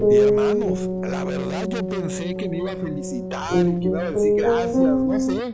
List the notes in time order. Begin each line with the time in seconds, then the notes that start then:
0.00 G#3
0.63 F#3
3.51 F3
3.82 F#3
4.14 G#3
4.43 A#3
4.73 C4